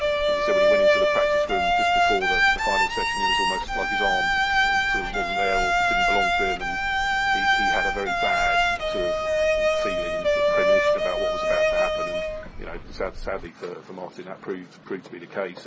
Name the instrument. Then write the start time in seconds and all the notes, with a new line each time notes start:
violin
0.00 D5
1.48 F5
2.21 G5
2.58 A5
2.89 A#5
3.68 G5
5.13 F5
6.59 G5
8.05 F5
8.79 D#5
10.24 D5
10.98 D#5